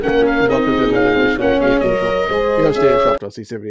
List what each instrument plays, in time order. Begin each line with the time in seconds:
0.00 tuba A#3, viola C#4, horn A#4, oboe F#5
0.26 oboe F5
0.49 tuba C4, viola D#4, oboe D#5
0.68 horn G#4
0.91 tuba C#4, oboe F5
1.15 tuba C4
1.36 tuba A#3, viola C#4, horn C#5, oboe F#5
1.60 tuba G#3, oboe F5
1.80 tuba F#3, viola A#4, oboe D#5
2.28 tuba G#3, viola G#4, horn C5
2.73 tuba C#4, horn C#5, oboe E5